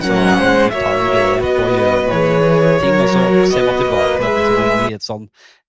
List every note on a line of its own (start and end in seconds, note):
0.00 0.37 F#3
0.00 0.71 C#4
0.00 0.36 A#4
0.00 0.69 F#5
0.36 0.72 G#3
0.36 0.71 C5
0.69 1.39 A#3
0.69 2.11 F#4
0.69 1.40 C#5
0.69 1.39 E5
1.39 2.08 B3
1.39 2.79 B4
1.39 2.10 D#5
2.10 2.81 E3
2.10 2.80 G#4
2.10 3.49 C#5
2.80 3.51 F#3
2.80 4.19 F#4
2.80 3.51 A#4
3.49 3.85 B3
3.49 4.89 B4
3.49 4.19 D#5
3.85 4.19 A#3
4.19 4.89 G#3
4.19 4.89 G#4
4.19 4.89 E5